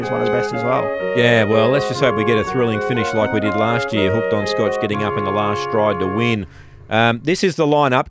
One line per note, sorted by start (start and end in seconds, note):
0.00 0.51 G#3
0.00 0.98 G#4
0.00 0.49 C5
0.00 0.50 F#5
0.51 0.99 C#4
0.51 1.49 C#5
0.51 0.75 F5
0.75 1.97 D#5
0.98 1.48 F#3
0.98 1.47 A#4
1.48 1.94 G#3
1.48 1.74 G#4
1.48 1.96 C5
1.74 1.94 F#4
1.94 2.43 C#3
1.94 2.43 F4
1.94 2.45 G#4
1.94 2.71 C#5
2.44 2.69 F#3
2.44 2.94 F#4
2.44 2.69 A#4
2.69 2.93 G#3
2.69 2.94 C5
2.69 3.42 F#5
2.93 3.17 A#3
2.93 3.15 F4
2.93 3.17 C#5
3.15 3.43 C4
3.15 3.39 D#4
3.15 3.65 D#5
3.42 3.91 C#4
3.42 3.67 F4
3.42 3.91 F5
3.66 3.92 G#4
3.66 4.39 C#5
3.91 4.40 F#3
3.91 4.40 A#4
3.91 4.91 D#5
4.40 4.90 G#3
4.40 4.64 G#4
4.40 4.89 C5
4.64 4.89 F#4
4.89 6.36 C#3
4.89 6.39 F4
4.89 6.35 G#4
4.89 6.37 C#5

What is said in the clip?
as one of the best as well. Yeah, well, let's just hope we get a thrilling finish like we did last year. Hooked on Scotch getting up in the last stride to win. Um, this is the lineup.